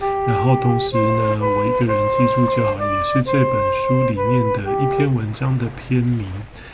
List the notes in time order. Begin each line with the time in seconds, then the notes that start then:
0.00 G4
0.91 C5
1.39 B4
1.87 C5
2.77 D5
3.25 C5
4.14 B4
4.61 G4